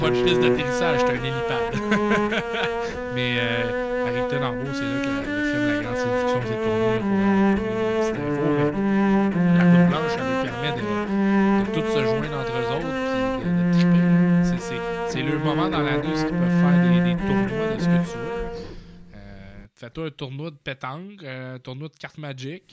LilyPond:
\new Staff \with { instrumentName = "cello" } { \time 4/4 \tempo 4 = 103 b,4 b4 ais4 gis4 | ais4 b2. | cis'4 d'4 b4 a4 | g4 a4 d4 g4 |
f4 ais8 c'8 ais8 gis8 g4 | a4 ais4 c'4 f4~ | f4 ais4 dis4 d8 dis8 | f4. g8 a8 f8 ais4 | }